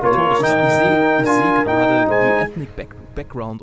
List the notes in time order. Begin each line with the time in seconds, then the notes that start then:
0.00 A#3 F4 A#4 C#5
0.40 D#3 D#4 G5
0.86 D#4
1.24 D4 F4 G#5
1.65 D#4 G5
2.07 G#3 C5 G#5